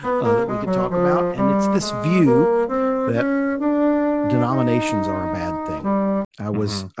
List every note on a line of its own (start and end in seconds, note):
0.03 0.23 B3
0.23 0.46 A#3
0.47 0.65 G#3
0.65 0.88 F#3
0.90 1.35 F3
1.36 1.80 G3
1.80 2.24 G#3
2.25 2.68 A#3
2.68 3.12 C4
3.14 3.59 C#4
3.59 4.48 D4
4.48 5.82 D#4
5.82 6.25 G3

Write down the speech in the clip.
uh, that we could talk about. And it's this view that denominations are a bad thing. I was mm-hmm.